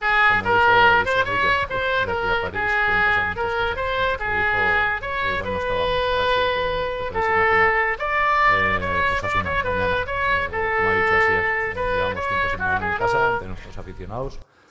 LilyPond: \new Staff \with { instrumentName = "oboe" } { \time 4/4 \tempo 4 = 143 gis'4 ais'4. c''8 cis''4 | c''4 ais'4 gis'2 | ais'4 c''4 gis'2 | cis''4 b'2.~ |
b'4 a'2 d''4~ | d''4 cis''4 d''8 cis''8 b'4 | cis''4 a'2. | b'4 cis''4 fis'8 gis'8 ais'4 | }